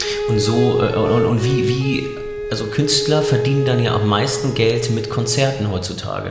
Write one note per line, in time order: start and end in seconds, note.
0.00 0.89 G#4
0.89 1.34 A4
1.37 1.80 F#4
1.80 5.81 G#4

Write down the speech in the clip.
Und so, äh, und, und wie, wie also Künstler verdienen dann ja am meisten Geld mit Konzerten heutzutage.